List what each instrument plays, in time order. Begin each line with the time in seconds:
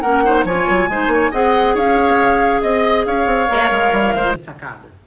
0.00 bassoon A#3, clarinet C#4, oboe A#4, flute F#5
0.24 clarinet D#4, oboe C5
0.44 bassoon F3, clarinet F4, oboe C#5, flute G#5
0.69 bassoon F#3
0.88 bassoon G#3, clarinet D#4, oboe C5
1.07 bassoon A#3, oboe C#5
1.31 bassoon C4, clarinet G#4, oboe D#5, flute F#5
1.74 bassoon C#4, oboe C#5, flute F5
2.61 bassoon C4, flute D#5, oboe D#5
3.05 bassoon C#4, oboe C#5, flute F5
3.26 bassoon C4
3.48 bassoon A#3, clarinet A#4
3.70 bassoon G#3
3.92 bassoon G3
4.14 bassoon G#3, oboe C5